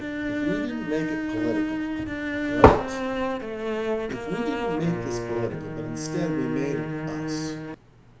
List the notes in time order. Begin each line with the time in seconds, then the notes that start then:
0.00 D4
0.69 D#4
2.07 D4
2.75 C4
3.40 A3
4.13 A#3
4.82 A#2
5.51 D#3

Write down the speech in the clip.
if we didn't make it political, right? If we didn't make this political, but instead we made it us,